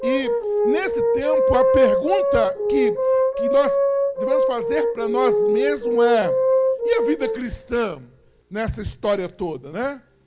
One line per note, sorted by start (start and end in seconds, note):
0.00 0.20 C5
0.23 0.41 A#4
0.41 0.82 G#4
0.84 1.22 A#4
1.22 2.03 C5
2.03 2.54 C#5
2.55 2.95 G#4
2.95 3.32 C5
3.32 4.14 C#5
4.15 4.55 C5
4.56 4.96 A#4
4.97 5.78 G#4
5.81 6.20 A#4
6.20 6.79 C5
6.79 7.19 A#4
7.19 7.39 A4